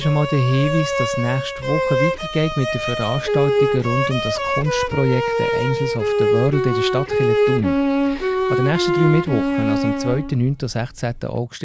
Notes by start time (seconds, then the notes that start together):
0.00 C#5
1.62 C5
2.17 D#5
3.26 G#4
3.83 C#5
4.10 D#5
4.36 C#5
4.64 B4
4.89 A#4
5.98 G#4
6.52 F#4
7.08 G#4
7.63 C#4
8.20 F#4
8.74 F4
9.26 C#4